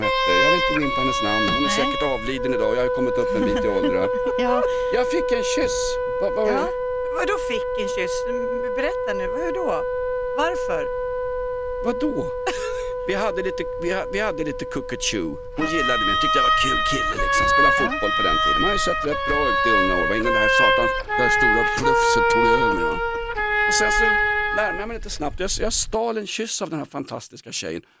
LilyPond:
\new Staff \with { instrumentName = "oboe" } { \time 4/4 \tempo 4 = 77 c''4 cis''2 b'4~ | b'1~ | b'1~ | b'1~ |
b'1 | dis''2 cis''4 dis''4~ | dis''8 cis''4. c''4 gis'4 | ais'2 gis'2 | }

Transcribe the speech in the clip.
hette, jag vill inte gå in på hennes namn, hon är Nej. säkert avliden idag, jag har kommit upp en bit i åldrar. Ja. Jag fick en kyss. Va, va, Ja. Vadå fick en kyss? Berätta nu, hur då? Varför? Vadå? Vi hade lite, vi hade, vi hade lite cookatoo. Hon gillade mig, tyckte jag var kul kille liksom. Spela fotboll på den tiden. Man har ju sett rätt bra ut i unga år. Va? Innan det här satans, det här stora plufset tog över. Va? Och sen så närmade jag mig lite snabbt. Jag, jag stal en kyss av den här fantastiska tjejen.